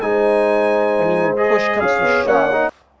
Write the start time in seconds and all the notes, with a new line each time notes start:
0.00 G#3 D#4 C5 G#5
1.36 G#4 D#5
1.79 C#4 C#5 F5
2.02 B3
2.25 A#3 C#4 F#5
2.52 D#4